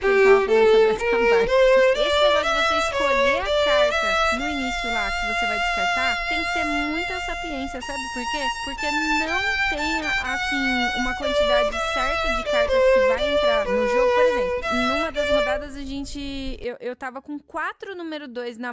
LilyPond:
\new Staff \with { instrumentName = "violin" } { \time 4/4 \tempo 4 = 123 g'4 a'4 ais'4 c''4 | d''4 e''4 cis''4 d''4 | e''4 f''2.~ | f''1 |
ais''2 a''4 g''4 | a''8 g''8 fis''2 d''4 | e''4. d''8 c''4 d''4 | b'2 e''4 d''4 | }